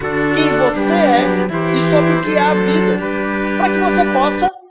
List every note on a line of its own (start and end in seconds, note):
0.00 0.74 D3
0.00 0.76 D4
0.00 0.72 F#4
0.00 0.75 A4
0.72 1.12 G3
0.72 1.49 B3
0.72 1.47 D4
0.72 1.50 G4
1.16 1.50 F#3
1.49 2.25 E3
1.49 2.24 E4
1.49 2.24 G4
1.49 3.00 C5
2.24 3.00 F#3
2.24 4.48 D4
2.24 2.98 A4
2.98 4.48 G3
2.98 4.48 G4
2.98 4.48 B4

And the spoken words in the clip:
quem você é e sobre o que é a vida, para que você possa